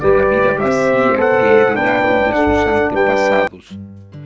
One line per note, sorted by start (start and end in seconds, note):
0.00 0.60 G3
0.00 1.17 G4
0.00 0.60 B4
0.00 0.58 D5
0.59 1.17 C4
0.59 1.76 C5
0.59 1.17 E5
1.17 1.46 B3
1.17 1.74 A4
1.17 1.75 F#5
1.46 1.76 A3
1.74 2.05 B3
1.74 3.47 D4
1.74 2.34 B4
1.74 2.32 G5
2.05 2.32 C#4
2.32 2.90 D4
2.32 2.93 A4
2.32 2.90 F#5
2.93 3.47 G3
2.93 3.47 B4
2.93 3.47 G5